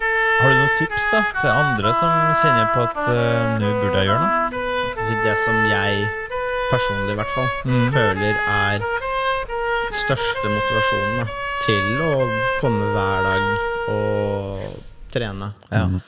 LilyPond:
\new Staff \with { instrumentName = "oboe" } { \time 4/4 \tempo 4 = 133 a'2 gis'4 fis'4 | e'2~ e'8 d'8 cis'4 | b4 e'4 b'4 a'4~ | a'2 b'2 |
cis''4 b'8 a'8 gis'4. ais'8 | c''4 ais'4 gis'8 ais'8 c''4~ | c''4 cis''2 c''4 | ais'1 | }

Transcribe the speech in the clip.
Har du noen tips da til andre som kjenner på at uh, nå burde jeg gjøre noe? Man kan si Det som jeg personlig i hvert fall Mm. føler er største motivasjonen da, til å komme hver dag og trene, Ja.